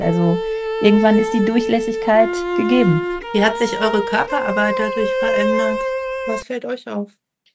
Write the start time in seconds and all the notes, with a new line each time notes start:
0.01 A4
2.14 F4
3.21 A#4
4.28 C5